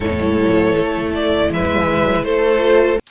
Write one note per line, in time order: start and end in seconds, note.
0.00 0.74 A2
0.00 2.58 E4
0.00 1.47 A4
0.00 1.13 C#5
0.77 1.50 A3
1.14 1.51 D5
1.50 2.23 G#3
1.50 2.25 B4
1.50 2.24 E5
2.23 2.98 A3
2.23 3.00 A4
2.23 2.99 C5
2.58 2.96 F4